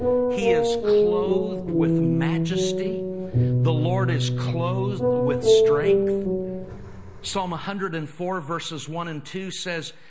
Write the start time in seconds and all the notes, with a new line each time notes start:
0.00 B3
0.40 A#3
0.81 G#3
1.24 F#3
1.67 E3
2.49 F#3
3.33 B2
4.99 B3
5.42 A3
5.82 G3
6.23 F#3